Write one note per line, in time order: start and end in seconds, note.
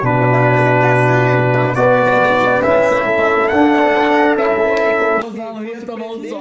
0.00 1.75 B2
0.00 1.75 D4
0.00 1.74 F#4
0.00 1.75 B4
1.75 2.62 B3
1.75 2.62 F#4
1.75 3.05 B4
1.75 2.62 D5
2.62 3.51 C#4
2.62 3.51 E4
2.62 3.48 E5
3.05 5.22 A4
3.48 4.37 D4
3.48 4.38 D4
3.48 4.35 F#5
4.37 5.22 C#4
4.37 5.22 E4
4.37 5.22 E5